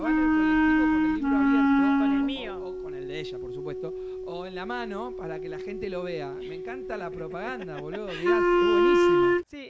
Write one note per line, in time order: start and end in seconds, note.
0.00 1.18 D#4
1.19 2.34 C#4
2.34 8.22 F#4
8.22 9.40 F4